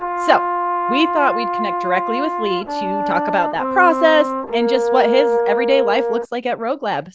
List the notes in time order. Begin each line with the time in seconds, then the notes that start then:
0.00 F4
2.66 D4
3.57 C4
4.49 A#3